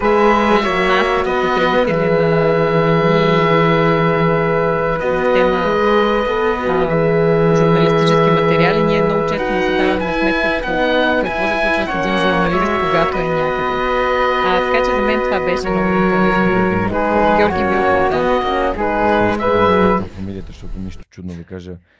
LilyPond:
<<
  \new Staff \with { instrumentName = "oboe" } { \time 4/4 \tempo 4 = 96 e''2 dis''4 e''4~ | e''1 | dis''2. e''4~ | e''2. fis''4 |
gis''4 fis''4 gis''4 fis''4 | e''4 dis''2.~ | dis''4 cis''2 b'4 | cis''4 dis''4 b'4 e''4 | }
  \new Staff \with { instrumentName = "flute" } { \time 4/4 b'4 cis''4 b'2~ | b'1~ | b'1~ | b'1~ |
b'2. cis''4~ | cis''4 b'2.~ | b'4 ais'2 gis'4 | fis'2 gis'4 b'4 | }
  \new Staff \with { instrumentName = "horn" } { \time 4/4 gis'4 fis'2 gis'4~ | gis'1 | fis'4 gis'4 a'8 fis'8 gis'4~ | gis'2. fis'4 |
e'4 dis'4 e'4 cis'4 | fis'1~ | fis'2. dis'4 | cis'4 b8 cis'8 dis'4 gis'4 | }
  \new Staff \with { instrumentName = "cello" } { \time 4/4 gis4 ais4 b4 e4~ | e1 | b4 gis4 b4 e4~ | e2. dis'4 |
e'4 b4 e'4 ais4 | gis8 ais8 b2.~ | b4 fis2 gis4 | ais4 b8 ais8 gis4. fis8 | }
>>